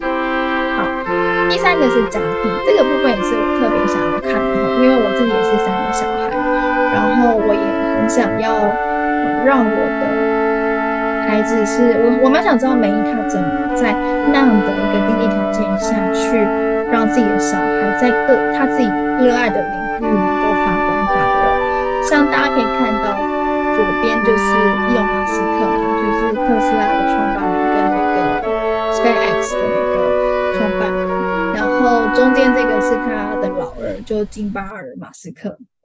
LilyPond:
<<
  \new Staff \with { instrumentName = "flute" } { \time 4/4 \tempo 4 = 57 c''2. d''4 | e''4 fis''4 g''4 e''4 | fis''4 e''2. | fis''2 e''2 |
fis''2~ fis''8 g''8 a''4 | g''8 a''16 ais''16 a''2 ais''8 a''8~ | a''4 g''4 fis''4 e''4 | d''4 cis''4 b'2 | }
  \new Staff \with { instrumentName = "oboe" } { \time 4/4 g'4 a'8 ais'8 c''4. b'8 | c''2 b'4 a'4~ | a'1~ | a'4 b'2 a'4~ |
a'2. d''4~ | d''4 e''4 d''2~ | d''8 cis''8 b'4 a'8 b'8 cis''4~ | cis''8 b'4 ais'8 fis'2 | }
  \new Staff \with { instrumentName = "clarinet" } { \time 4/4 e'4 f'8 g'8 a'8 g'8 f'4 | g'4 a'4 d'4 e'4 | d'4 cis'2. | d'2. cis'4 |
d'2. fis'4 | g'2 fis'4 g'8 fis'8 | e'4 d'8 e'8 fis'8 gis'8 a'8 g'8 | fis'4.~ fis'16 e'16 d'2 | }
  \new Staff \with { instrumentName = "bassoon" } { \time 4/4 c'4 f4 f'8 dis'8 d'4 | c'4 a4 b4 cis'4 | d'4 a2. | d'8 cis'8 b8 a8 g4 a4 |
d2. d'4 | b4 c'4 d'4 g4 | a4 b8 cis'8 d'4 a4 | b4 fis4 b2 | }
>>